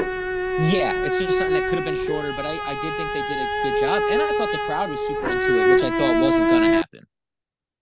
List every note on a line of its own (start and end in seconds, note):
0.00 2.07 F#4
2.07 5.22 G#4
5.28 5.78 F#4
5.78 6.82 E4